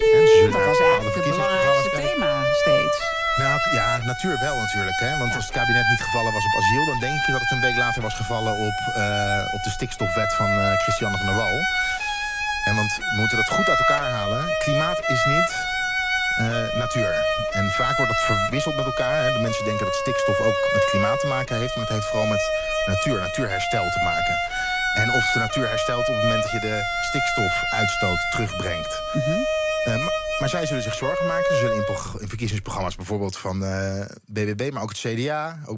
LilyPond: \new Staff \with { instrumentName = "violin" } { \time 4/4 \tempo 4 = 60 a'8 b'8 cis''4 d''4 e''4 | fis''4. g''8 a''4 g''4 | fis''2 e''4 fis''4 | gis''4 fis''8 e''8 dis''4 e''8 fis''8~ |
fis''8 dis''4 e''4 dis''4 cis''8~ | cis''4. dis''2 f''8~ | f''8 fis''4 dis''4 f''4.~ | f''8 dis''2~ dis''8 cis''4 | }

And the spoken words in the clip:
Hè. Ze zullen Dat naar was bepaalde eigenlijk het belangrijkste kijken. thema steeds. Nou ja, natuur wel natuurlijk. Hè? Want Ja. als het kabinet niet gevallen was op asiel, dan denk ik dat het een week later was gevallen op, eh, op de stikstofwet van eh, Christiane van der Wal. En want we moeten dat goed uit elkaar halen. Klimaat is niet eh, natuur. En vaak wordt dat verwisseld met elkaar. Hè. De mensen denken dat stikstof ook met klimaat te maken heeft, maar het heeft vooral met natuur, natuurherstel te maken. En of de natuur herstelt op het moment dat je de stikstofuitstoot terugbrengt. Eh, maar, maar zij zullen zich zorgen maken. Ze zullen in, prog- in verkiezingsprogramma's bijvoorbeeld van eh BBB, maar ook het CDA, ook